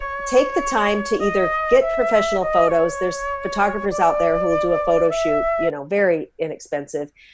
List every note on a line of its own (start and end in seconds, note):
0.00 1.19 C#5
1.19 1.79 D#5
1.79 2.39 E5
2.40 2.68 D#5
2.68 3.88 C#5
3.90 5.09 D5
5.09 5.69 E5